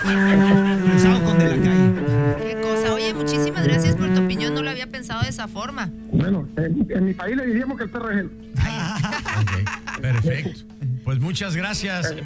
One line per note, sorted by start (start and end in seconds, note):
0.03 0.78 G3
0.78 1.17 F#3
1.17 1.56 E3
1.57 1.97 F#3
1.99 2.38 D3
2.38 3.13 A3
3.13 3.53 D3
3.56 3.95 E3
3.95 4.35 F#3
4.35 4.74 D3
4.74 11.84 A3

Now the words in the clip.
Cruzado con de la calle. Qué cosa. Oye, muchísimas gracias por tu opinión. No lo había pensado de esa forma. Bueno, en, en mi país le diríamos que el perro es él. Ok, perfecto. Pues muchas gracias,